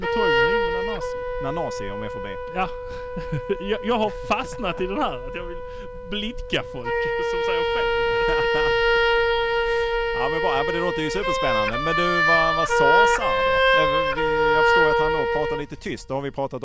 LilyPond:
\new Staff \with { instrumentName = "oboe" } { \time 4/4 \tempo 4 = 123 ais'2 b'2~ | b'1~ | b'1~ | b'2 ais'2~ |
ais'1~ | ais'2. c''4 | d''2 ais'4 c''4~ | c''4 ais'2. | }